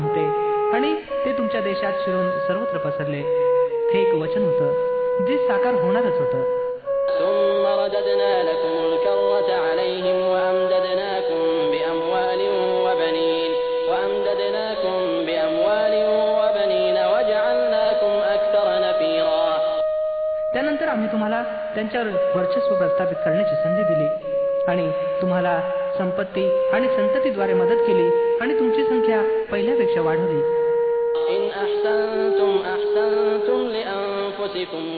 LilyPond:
\new Staff \with { instrumentName = "horn" } { \time 4/4 \tempo 4 = 57 gis'4 cis''2 b'8 ais'8 | b'2~ b'8 cis''4 b'8~ | b'4. cis''4 b'4.~ | b'2 cis''8 dis''4.~ |
dis''1~ | dis''4 cis''4 dis''4 cis''4~ | cis''4 c''4 ais'4 a'4 | ais'2 gis'8 g'8 gis'4 | }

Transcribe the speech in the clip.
होते आणि ते तुमच्या देशात शिरून सर्वत्र पसरले हे एक वचन होतं जे साकार होणारच होतं ثم رددنا لكم الكرة عليهم وأمددناكم بأموال وبنين وأمددناكم بأموال وبنين وجعلناكم أكثر نفيرا त्यानंतर आम्ही तुम्हाला त्यांच्यावर वर्चस्व प्रस्थापित करण्याची संधी दिली आणि तुम्हाला संपत्ती आणि संततीद्वारे मदत केली आणि तुमची संख्या पहिल्यापेक्षा वाढवली إن أحسنتم أحسنتم لأنفسكم